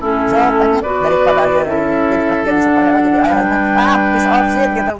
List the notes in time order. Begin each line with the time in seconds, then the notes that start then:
0.00 A3 C#4 E4 A4
0.81 B3 F#4 B4 D5
1.64 C#4 E4 A4 E5
2.45 D4 F#5
3.27 G3 B4 G5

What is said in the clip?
sok aja daripada eh, jadi jadi superhero jadi Iron Man ah piece of shit gitu